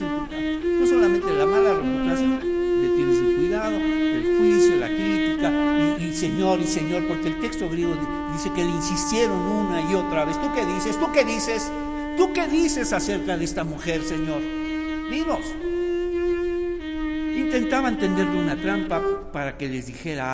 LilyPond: \new Staff \with { instrumentName = "viola" } { \time 4/4 \tempo 4 = 100 d'8 dis'8 f'4 g'4 c'4 | f'2 dis'4 f'4 | dis'4 d'4 dis'2~ | dis'4 d'2.~ |
d'1~ | d'2. dis'4~ | dis'2 f'2 | dis'2 d'4 dis'8 g'8 | }